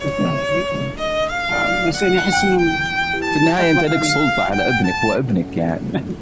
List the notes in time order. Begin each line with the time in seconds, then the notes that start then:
0.00 C#5
0.97 D#5
1.28 F5
1.93 F#5
2.57 G5
3.21 A5
3.55 G5
3.87 F5
4.52 G5
4.84 A5